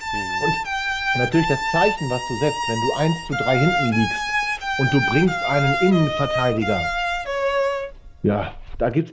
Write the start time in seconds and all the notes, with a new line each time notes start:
0.00 A5
0.64 G5
1.32 A5
1.97 A#5
3.31 F5
3.91 G#5
4.60 G5
5.27 F5
5.91 D#5
6.61 F5
7.25 C#5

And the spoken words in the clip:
Mhm. Und natürlich das Zeichen, was du setzt, wenn du 1 zu 3 hinten liegst und du bringst einen Innenverteidiger, ja, da gibt's,